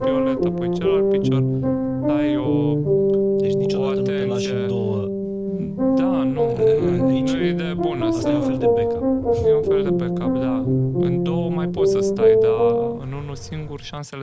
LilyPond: \new Staff \with { instrumentName = "tuba" } { \time 4/4 \tempo 4 = 148 c'4 f4 g4 c4 | c'4 d'4 d4 g4~ | g1~ | g2~ g16 c'4. ais16~ |
ais16 a8 f8 c'4 f4 f'8 e'16~ | e'16 d'8 c'8 ais4 c'8 ais8 a8 g16~ | g16 f4 c'4 c8. f4~ | f4 g4 a4 ais4 | }